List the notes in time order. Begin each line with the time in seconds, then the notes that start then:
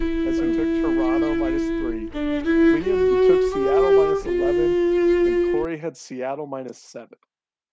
0.00 E4
2.13 D4
2.44 E4
2.82 F#4
3.51 G4
4.26 F4